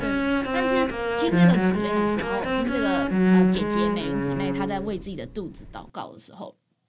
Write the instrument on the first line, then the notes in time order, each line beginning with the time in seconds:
cello
0.00 C#4
0.44 C4
0.90 A#3
1.31 F3
1.55 F#3
1.74 G#3
2.21 A#3
2.43 C4
2.68 C#4
3.10 F#3
3.58 G#3
3.99 C#3